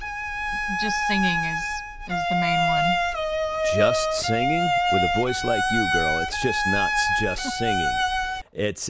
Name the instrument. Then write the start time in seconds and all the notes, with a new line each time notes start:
violin
0.00 G#5
2.09 F5
3.14 D#5
4.22 F5
5.25 F#5
6.32 G#5
7.37 F#5